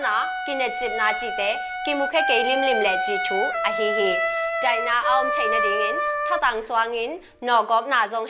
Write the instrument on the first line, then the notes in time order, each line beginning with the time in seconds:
trumpet
0.00 F#5
2.15 G5
2.86 F#5
3.53 E5
5.02 D5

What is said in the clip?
na ki ne chip na ji te ki mukhe ke lim lim le ji thu a hi hi dai na aom chai na ding in tha tang swang in no gop na zong